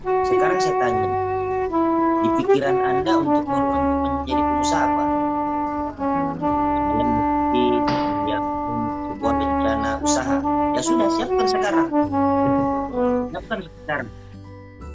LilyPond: \new Staff \with { instrumentName = "saxophone" } { \time 4/4 \tempo 4 = 144 fis'1 | e'4.~ e'16 fis'16 g'16 fis'4 e'8 d'16~ | d'16 cis'2 d'4.~ d'16~ | d'2~ d'16 cis'4 d'8.~ |
d'1~ | d'2 cis'2 | d'8 cis'8 d'4 e'4 fis'4 | e'8 d'8 cis'2 b4 | }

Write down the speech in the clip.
Sekarang saya tanya, di pikiran Anda untuk untuk menjadi pengusaha apa? Saya mesti menyiapkan sebuah rencana usaha. Ya sudah, siapkan sekarang. Siapkan sekarang.